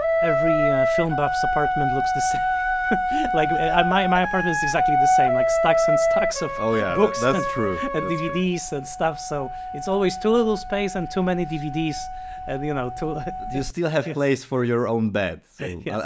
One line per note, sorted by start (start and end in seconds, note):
0.00 1.05 E5
1.08 4.21 F#5
4.21 4.73 G#5
4.75 5.27 F#5
5.27 6.32 E5
6.34 8.44 C#5
8.44 13.70 F#5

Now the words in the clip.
every uh, film buff's apartment looks the same. like uh, my my apartment is exactly the same, like stacks and stacks of Oh yeah, tha- books that's and, true. and That's true. DVDs and stuff. So it's always too little space and too many DVDs, and you know, too. You still have place for your own bed, so Yes.